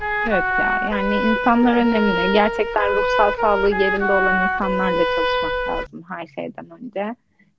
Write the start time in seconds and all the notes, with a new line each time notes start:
0.00 G#4
0.30 F#4
0.90 B4
1.53 A#4
2.78 B4
3.37 A#4
3.70 G#4
3.99 F#4
4.62 B4